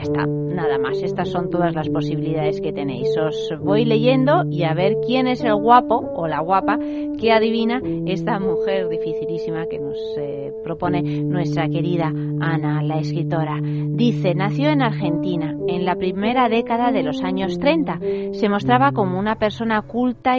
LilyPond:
\new Staff \with { instrumentName = "tuba" } { \time 4/4 \tempo 4 = 100 d4 a8 g8 fis8 e8 d4 | g4 a4 d2 | a4 d'4 cis'4 d'4 | gis4 e4 a2~ |
a2 d2~ | d1~ | d4 d'4 g4 b4 | c'4 f4 g4 c4 | }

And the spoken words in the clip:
está, nada más. Estas son todas las posibilidades que tenéis. Os voy leyendo y a ver quién es el guapo o la guapa que adivina esta mujer dificilísima que nos eh, propone nuestra querida Ana, la escritora. Dice, nació en Argentina en la primera década de los años 30. Se mostraba como una persona culta